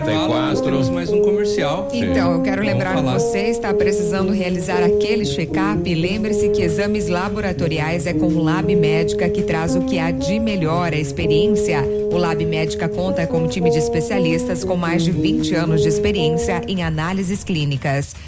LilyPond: \new Staff \with { instrumentName = "tuba" } { \time 4/4 \tempo 4 = 115 dis'4 c'4 gis4 cis'4 | c'4 cis'8 c'8 ais4 gis4 | fis4 gis4 cis8 dis8 f8 fis8 | gis2~ gis8 cis4 dis8~ |
dis8 gis2 c'4 cis'8~ | cis'8 cis4 gis2~ gis8~ | gis4 cis'8 b8 ais4 b4 | fis8 e8 dis4 gis4 ais4 | }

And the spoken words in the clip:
intervalo, nós temos mais um comercial. Então, eu quero lembrar falar. você está precisando realizar aquele check-up. Lembre-se que exames laboratoriais é com o Lab Médica que traz o que há de melhor, a experiência. O Lab Médica conta com um time de especialistas com mais de 20 anos de experiência em análises clínicas.